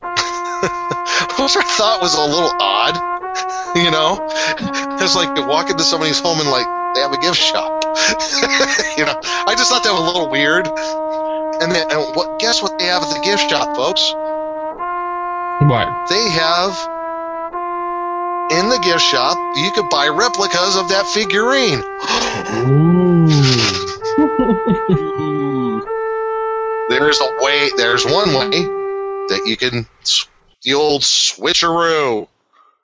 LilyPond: \new Staff \with { instrumentName = "trombone" } { \time 4/4 \tempo 4 = 65 f'2 fis'8 f'4 fis'8 | f'8 dis'8 cis'2 f'4 | dis'4 cis'8 dis'8 f'4 dis'4~ | dis'2 d'4 dis'4 |
f'2 e'4 f'4~ | f'2. g'4~ | g'2 a'4 g'4 | a'2 g'2 | }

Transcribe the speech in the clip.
which I thought was a little odd. You know, it's like you walk into somebody's home and like they have a gift shop. you know, I just thought that was a little weird. And then, and what? Guess what they have at the gift shop, folks? What? They have in the gift shop. You could buy replicas of that figurine. Ooh. Ooh. There's a way. There's one way that you can the old switcheroo.